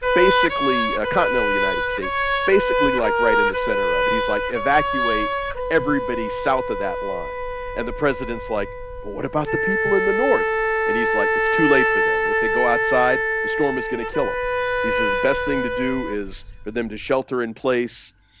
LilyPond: \new Staff \with { instrumentName = "oboe" } { \time 4/4 \tempo 4 = 119 b'4 cis''4 b'2 | cis''4 b'4 ais'4 b'4~ | b'4 cis''2 b'4~ | b'1~ |
b'2~ b'8. a'4~ a'16~ | a'1~ | a'1 | b'1 | }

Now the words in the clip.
basically uh, continental United States, basically like right in the center of it. He's like, "Evacuate everybody south of that line," and the president's like, "But what about the people in the north?" And he's like, "It's too late for them. If they go outside, the storm is going to kill them." He says the best thing to do is for them to shelter in place,